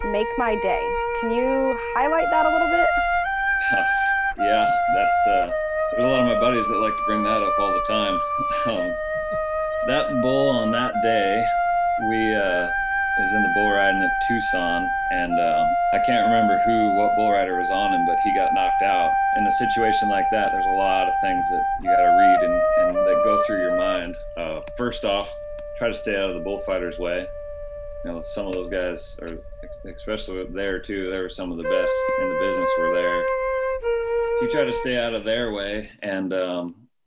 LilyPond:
\new Staff \with { instrumentName = "flute" } { \time 4/4 \tempo 4 = 55 ais'2 f''4 g''4 | f''4 dis''4 d''2 | dis''2 f''4 g''4~ | g''2 f''2 |
g''1 | f''8 dis''8 d''8 dis''8 d''2~ | d''1~ | d''4 c''2 ais'4 | }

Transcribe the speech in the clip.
Make my day. Can you highlight that a little bit? yeah, that's uh, there's a lot of my buddies that like to bring that up all the time. Um, that bull on that day, we uh, is in the bull riding at Tucson, and um, I can't remember who, what bull rider was on him, but he got knocked out. In a situation like that, there's a lot of things that you got to read and and that go through your mind. Uh, first off, try to stay out of the bullfighter's way. You know, some of those guys are, especially there too. They were some of the best in the business. Were there, so you try to stay out of their way and um,